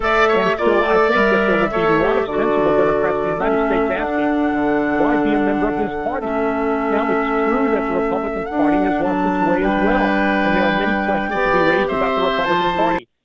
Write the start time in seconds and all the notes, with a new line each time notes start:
0.00 A3 A4 D5 E5
0.27 C#5
0.42 G4
0.57 A#3 F4 D5
0.81 A3
0.87 A4
1.12 G3 A#4 E5
1.70 A3 A4 C#5
2.00 G4
2.25 D3 F#4 A4 D5
3.37 A3 C#4 E5
3.96 D4 F#5
4.52 D3
6.20 A3 C#4 E5
8.45 D4 F#5
8.53 D4
9.03 F#3 A5
9.60 G3 B4 G5
11.29 B3 G4 D5
11.88 C4 C5 E5
12.43 F3 F4 A5
12.73 E4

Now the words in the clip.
And so I think that there will be a lot of sensible Democrats in the United States asking, why be a member of this party? Now, it's true that the Republican Party has lost its way as well, and there are many questions to be raised about the Republican Party.